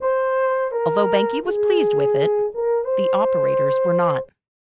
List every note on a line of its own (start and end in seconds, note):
0.00 0.71 C5
0.71 1.43 A#4
1.45 2.52 G#4
2.54 2.84 A#4
2.84 4.27 C5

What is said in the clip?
Although Behncke was pleased with it, the operators were not.